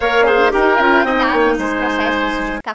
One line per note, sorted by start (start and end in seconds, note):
0.00 0.53 A#3
0.00 0.26 A#4
0.00 0.25 C#5
0.00 0.51 F5
0.26 0.50 G#4
0.26 0.52 C5
0.50 0.78 D#4
0.50 0.76 G4
0.50 1.05 A#4
0.50 1.57 G5
0.78 1.03 C#4
0.78 1.04 F4
1.03 1.29 C4
1.03 2.61 D#4
1.03 1.26 D#5
1.26 1.58 A#3
1.26 1.52 C#5
1.58 2.61 G#3
1.58 2.61 C5
1.58 2.61 G#5